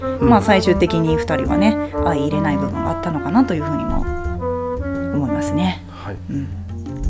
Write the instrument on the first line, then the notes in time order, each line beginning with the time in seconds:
bassoon
0.00 C4
0.18 A#3
0.43 A3
0.63 G3
0.85 A3
1.04 A#3
1.28 C4
1.47 D4
1.91 D3
2.29 G3
2.73 E4
3.14 F4
3.58 E4
4.00 F4
4.38 B3
4.78 C#4
5.26 D4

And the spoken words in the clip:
まあ最終的に2人はね相入れない部分があったのかなというふうにも 思いますね。はいうん